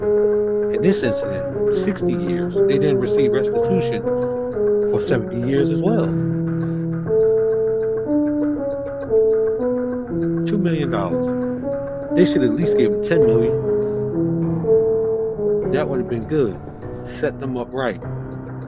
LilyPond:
\new Staff \with { instrumentName = "tuba" } { \time 4/4 \tempo 4 = 119 gis2 cis'4 gis8 fis8 | f4 g4 gis4 ais4 | b4 gis4 fis4 e4~ | e2 a2 |
d'4 cis'4 a4 b4 | e2 b4 cis'4 | d'4 gis4 a4 gis4 | e4 a4. gis8 fis4 | }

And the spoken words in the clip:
In this incident, 60 years. They didn't receive restitution for 70 years as well. $2 million. They should at least give them 10 million. That would have been good. Set them up right.